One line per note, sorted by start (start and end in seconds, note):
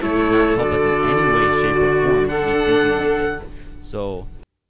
0.00 0.56 A3
0.00 0.57 E4
0.00 1.70 A4
0.00 0.57 C#5
0.56 3.39 D3
0.56 2.25 F#4
0.56 2.27 D5
1.73 2.30 F#4
2.25 3.39 D4
2.25 3.43 A4
2.25 3.41 F#5